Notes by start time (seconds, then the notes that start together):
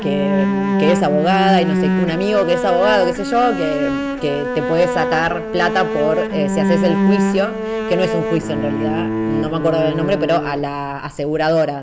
0.00 G3
1.03 F#3
2.10 B3
3.16 C#4
4.17 B3
5.27 A3
6.30 G3
7.35 A3
8.41 A2
9.47 D3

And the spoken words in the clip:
que, es abogada y no sé, un amigo que es abogado, qué sé yo, que, te puede sacar plata por eh, si haces el juicio, que no es un juicio en realidad, no me acuerdo del nombre, pero a la aseguradora